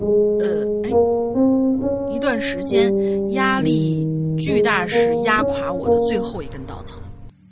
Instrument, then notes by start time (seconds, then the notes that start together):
tuba
0.00 G#3
0.90 A#3
1.34 C4
1.81 C#4
2.69 G3
3.58 D#3
4.47 G#3
4.92 A#3
5.38 C#4
5.85 A#3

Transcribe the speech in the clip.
呃，哎，一段时间压力巨大时压垮我的最后一根稻草。